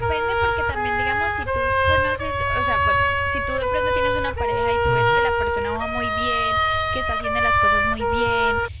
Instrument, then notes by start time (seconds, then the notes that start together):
oboe
0.00 A#4
0.74 G#4
1.46 C5
2.18 C#5
3.60 B4
4.36 A#4
5.79 D#5
7.23 D5
7.99 A#4